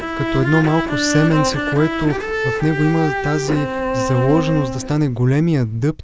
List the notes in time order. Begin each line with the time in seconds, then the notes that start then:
0.00 E4
0.43 F4
0.67 E4
0.88 D4
1.31 C4
1.54 D4
1.76 E4
2.10 G4
2.21 A4
2.60 G4
3.54 C4